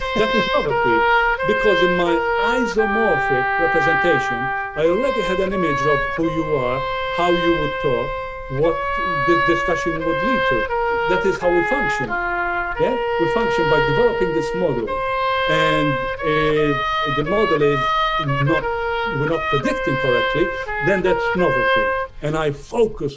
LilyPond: \new Staff \with { instrumentName = "oboe" } { \time 4/4 \tempo 4 = 87 c''4 ais'4 c''4 ais'4 | g'2. c''4 | cis''4 c''2.~ | c''8 cis''2 c''4 ais'8~ |
ais'8 gis'4 f'4 ais'4.~ | ais'4. c''2 cis''8 | dis''4 cis''8 dis''4 cis''16 c''16 ais'4 | dis''8 c''4. gis'8 ais'8 c''4 | }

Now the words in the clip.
That is novelty. Because in my isomorphic representation, I already had an image of who you are, how you would talk, what this discussion would lead to. That is how we function. Yeah, we function by developing this model. And if the model is not, we're not predicting correctly, then that's novelty. And I focus